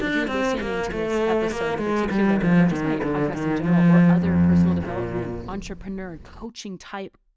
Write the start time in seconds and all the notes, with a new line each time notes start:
0.00 D4
0.27 C4
0.60 A#3
0.91 A3
1.51 A#3
1.78 G#3
2.10 G3
2.42 F3
2.70 D#3
3.03 D3
3.33 D#3
3.62 F3
4.21 F2
4.85 A#2